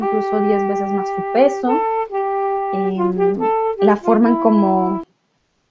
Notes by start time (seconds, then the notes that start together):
0.00 G4
1.65 A4
2.09 G4
2.94 F4
3.15 G4
3.38 A4
3.75 G4
4.00 F4
4.20 E4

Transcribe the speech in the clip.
incluso 10 veces más su peso. Em, la forma en cómo